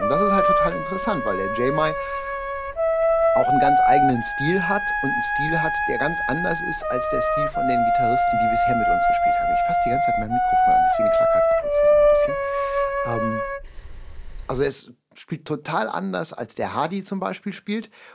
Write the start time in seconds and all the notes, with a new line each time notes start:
0.00 D5
0.69 C#5
2.75 E5
3.43 F#5
4.12 G#5
6.81 D#5
7.53 F5
10.27 F#5
10.92 E5
11.62 D5
12.27 C#5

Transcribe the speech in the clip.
Und das ist halt total interessant, weil der J-Mai auch einen ganz eigenen Stil hat und einen Stil hat, der ganz anders ist als der Stil von den Gitarristen, die bisher mit uns gespielt haben. Ich fasse die ganze Zeit mein Mikrofon an, deswegen klackert es ab und zu so ein bisschen. Ähm, also es spielt total anders, als der Hardy zum Beispiel spielt